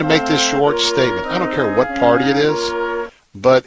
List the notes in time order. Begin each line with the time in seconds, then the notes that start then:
0.00 A3 C4 C5 F5
0.62 A#3 F4 A#4 C#5
1.22 C4 D#4 D#5
1.56 G#4
1.81 C#4 F5
1.88 C#4
2.18 D#4
2.42 A#3 F4 A#4 C#5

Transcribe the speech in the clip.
to make this short statement. I don't care what party it is, but